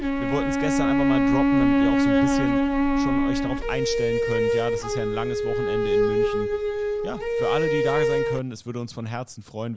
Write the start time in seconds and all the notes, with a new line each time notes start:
0.00 C#4
3.61 A#4
4.82 G#4
7.21 A#4